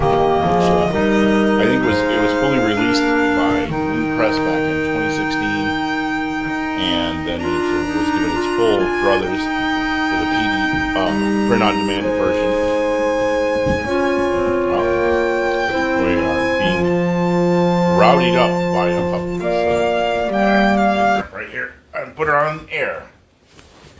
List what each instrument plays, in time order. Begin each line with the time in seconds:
0.00 double bass D#3, clarinet A#3, horn G4, violin D#5
0.43 double bass F3, horn G#4
0.90 double bass G3, clarinet D#4, horn A#4
1.82 double bass G#3, horn C5, violin F5
2.74 double bass A#3, clarinet D4, horn A#4
3.69 double bass D#3, clarinet D#4, violin G5
6.47 double bass D#4
7.37 double bass D4, clarinet F4, violin A#5
7.85 clarinet D#4
8.32 clarinet F4
8.79 violin G#5
9.22 double bass D#4, clarinet D#4, violin G5
11.05 double bass G3, violin A#5
12.00 double bass G#3, horn C5, violin G#5
13.84 double bass C#4, clarinet F4, horn C#5
14.31 double bass C4
14.77 double bass A#3, violin G5
15.69 double bass C4, clarinet E4, horn C5
16.16 violin G#5
16.61 double bass F3, clarinet F4
16.84 violin A5
19.39 double bass A#3, horn D5, violin F5
20.28 double bass G3, clarinet A#3, violin G5
20.77 violin F5